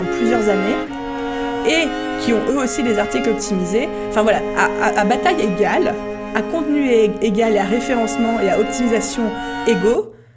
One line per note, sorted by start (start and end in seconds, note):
0.00 0.42 C#4
0.00 0.45 F4
0.00 0.87 G#4
0.00 0.86 F5
0.44 0.86 C4
0.44 0.86 D#4
0.86 1.72 A#3
0.86 1.70 C#4
0.86 1.73 A#4
0.86 2.57 F#5
1.70 2.57 C4
1.70 2.54 D#4
1.76 9.13 G#4
2.56 3.41 C#4
2.56 3.39 C#4
2.56 3.41 F5
3.39 7.41 G#3
3.39 7.43 C4
3.39 7.43 D#5
7.43 9.95 C#4
7.43 8.25 C#4
7.43 9.12 F5
8.25 9.10 C4
9.12 9.95 A#3
9.12 9.95 A#4
9.12 9.95 F#5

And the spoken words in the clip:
ont plusieurs années, et qui ont eux aussi des articles optimisés. Enfin voilà, à, bataille égale, à contenu égal et à référencement et à optimisation égaux,